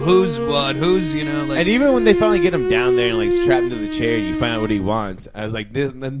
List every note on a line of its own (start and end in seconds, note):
0.00 0.62 A#3
0.62 1.87 D#4
1.89 2.50 F4
2.50 3.11 F#4
3.11 3.70 F4
3.70 4.95 D#4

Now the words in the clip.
who's what, who's you know like. And even when they finally get him down there and like strap him to the chair and you find out what he wants, I was like, this,